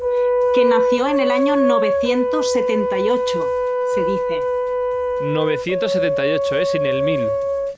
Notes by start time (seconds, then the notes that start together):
0.00 B4
1.03 C#5
2.05 B4
5.68 C#5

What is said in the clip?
que nació en el año 978, se dice. 978, ¿eh? Sin el 1000.